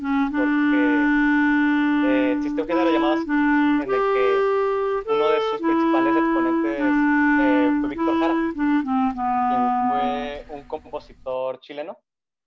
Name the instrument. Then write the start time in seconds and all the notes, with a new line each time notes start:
clarinet
0.00 C#4
0.30 D4
2.67 E4
3.25 D4
3.85 G4
5.05 A4
5.59 E4
6.75 D4
7.94 E4
8.55 D4
8.83 C4
9.14 B3